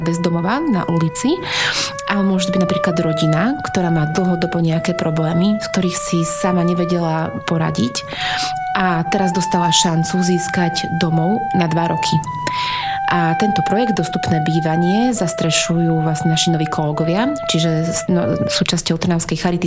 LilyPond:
\new Staff \with { instrumentName = "flute" } { \time 4/4 \tempo 4 = 103 b'2. cis''4 | d''4 e''4 fis''2 | e''2 d''2 | cis''2 fis''4. g''8 |
a''4 g''2 fis''8 g''8 | a''4 b''4 g''2 | fis''4 g''4 e''4 fis''4~ | fis''4 e''2 d''4 | }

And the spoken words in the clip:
bezdomova na ulici, ale môže byť napríklad rodina, ktorá má dlhodobo nejaké problémy, z ktorých si sama nevedela poradiť a teraz dostala šancu získať domov na dva roky. A tento projekt Dostupné bývanie zastrešujú vlastne naši noví kolegovia, čiže no, súčasťou Trnavskej charity